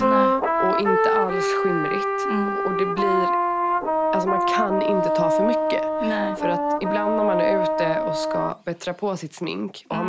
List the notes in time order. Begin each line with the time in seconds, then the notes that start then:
0.00 C4
0.44 E4
0.84 A4
1.28 G4
2.97 F4
3.85 D#4
4.26 F4
4.68 D#4
6.38 D4
6.83 D#4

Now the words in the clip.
Mm. Nej. Och inte alls skimrigt. Mm. Och det blir... Alltså man kan inte ta för mycket. Nej. För att ibland när man är ute och ska bättra på sitt smink och Mm.